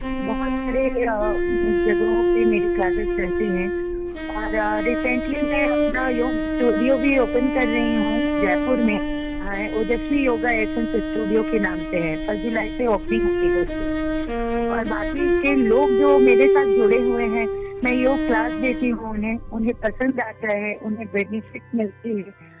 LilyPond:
\new Staff \with { instrumentName = "viola" } { \time 4/4 \tempo 4 = 101 c'2 f'2~ | f'2. dis'4~ | dis'4 d'4 dis'2 | d'1 |
dis'1~ | dis'2 f'4 dis'4 | ais4 dis'8 f'8 g'2~ | g'2 dis'2 | }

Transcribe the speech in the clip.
बहुत सारे जगहों पे मेरी क्लासेस चलती हैं। और रिसेंटली मैं अपना योग स्टूडियो भी ओपन कर रही हूँ जयपुर में। हाँ, ओजस्वी योगा एसेंस स्टूडियो के नाम से है। फ़र्स्ट जुलाई से ओपनिंग होती है और बाकी के लोग जो मेरे साथ जुड़े हुए हैं मैं योग क्लास देती हूँ उन्हें। उन्हें पसंद आता है उन्हें बेनिफिट मिलती है